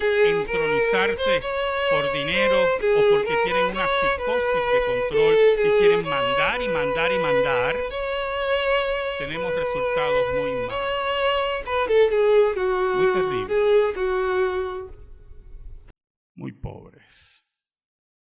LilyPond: \new Staff \with { instrumentName = "violin" } { \time 4/4 \tempo 4 = 129 gis'4 ais'4. c''8 cis''4~ | cis''4 c''4 gis'4 ais'8 b'8 | cis''4 b'2 a'4 | gis'4 cis''4 b'2~ |
b'4 cis''2. | b'2. cis''4~ | cis''4 b'8 a'8 gis'4 fis'4~ | fis'4 gis'4 fis'2 | }